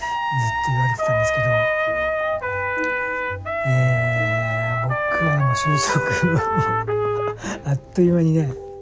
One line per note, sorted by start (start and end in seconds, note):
0.00 0.97 A#5
0.97 2.41 D#5
2.41 3.39 B4
3.45 4.88 E5
4.88 5.38 D5
5.38 5.87 C#5
5.87 6.37 B4
6.37 6.86 A4
6.87 7.37 G#4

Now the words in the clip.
ずっと言われてたんですけどえー、僕はでもう就職はもうあっという間にね